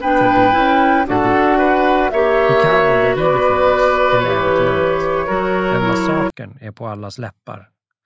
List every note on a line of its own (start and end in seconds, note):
0.00 0.54 B3
0.00 0.52 D4
0.00 1.05 B4
0.00 1.07 G5
0.52 1.06 C#4
0.52 1.04 E4
1.06 2.11 D4
1.06 2.12 F#4
1.06 1.58 A4
1.06 2.10 F#5
1.58 2.10 B4
2.10 3.17 A#3
2.10 2.66 G4
2.10 3.15 C#5
2.10 3.15 E5
2.66 4.24 F#4
3.15 4.23 B3
3.15 5.26 B4
3.15 4.19 D5
4.19 5.28 E3
4.19 5.27 G4
4.19 6.30 C#5
5.26 6.30 F#3
5.26 5.80 F#4
5.26 6.30 A#4
5.81 6.30 E4